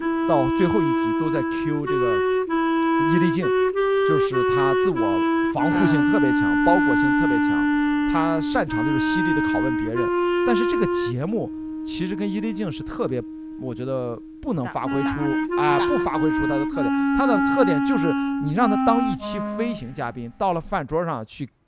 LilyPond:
\new Staff \with { instrumentName = "clarinet" } { \time 4/4 \tempo 4 = 97 e'2. fis'4 | e'4. fis'8 g'4 fis'4 | e'4 d'2.~ | d'2 dis'2 |
f'2 dis'2~ | dis'1 | cis'8 dis'8 f'4 dis'4 cis'4~ | cis'2 c'4 gis4 | }